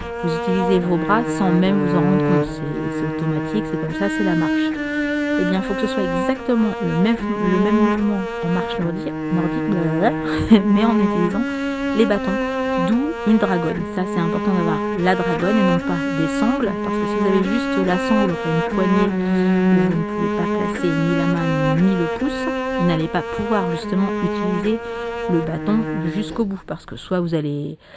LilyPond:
\new Staff \with { instrumentName = "cello" } { \time 4/4 \tempo 4 = 73 ais4 dis4 d4 dis4~ | dis8. dis'4 d'4 c'4 ais16~ | ais8. gis4 ais4 dis4~ dis16~ | dis8. gis4 cis'4 c'4 ais16~ |
ais8. gis4. ais8 c'8 cis'8.~ | cis'16 gis4 cis'8 c'8 ais8 gis8 fis8.~ | fis16 gis4 cis'8. c'8 ais8 c'4 | ais4 gis4 ais4 dis4 | }